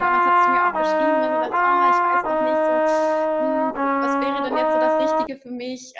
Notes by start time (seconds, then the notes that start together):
0.00 F4
0.74 D#4
1.52 F4
2.24 D#4
3.75 C#4
4.52 D#4